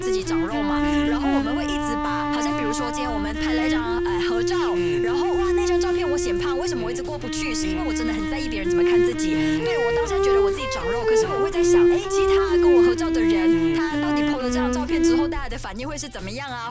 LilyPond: \new Staff \with { instrumentName = "viola" } { \time 4/4 \tempo 4 = 125 fis'8 e'8 d'4. cis'8 d'4~ | d'2. dis'4 | f'1~ | f'2. dis'4~ |
dis'2 f'4 dis'4 | ais'4 g'4 c''8 ais'8 a'8 g'8 | f'4 g'4 f'4 e'4~ | e'4 d'4 b4 e'4 | }